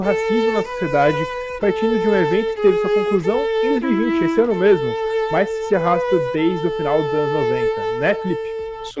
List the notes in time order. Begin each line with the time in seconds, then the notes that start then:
0.03 A4
0.64 B4
1.61 A4
2.55 G#4
3.23 A4
3.81 E4
4.50 A4
5.73 B4
6.37 A4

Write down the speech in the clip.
racismo na sociedade, partindo de um evento que teve sua conclusão em 2020, esse ano mesmo, mas que se arrasta desde o final dos anos 90, né, Felipe? Isso